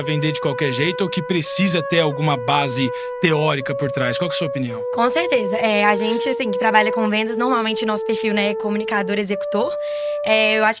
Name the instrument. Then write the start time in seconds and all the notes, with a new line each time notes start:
horn
0.00 B4
1.43 C#5
2.11 B4
3.57 C#5
4.66 B4
5.71 A#4
6.40 B4
7.12 A4
9.29 D5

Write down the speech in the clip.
vender de qualquer jeito ou que precisa ter alguma base teórica por trás? Qual é a sua opinião? Com certeza. É, a gente, assim, que trabalha com vendas, normalmente nosso perfil, né, é comunicador, executor. É, eu acho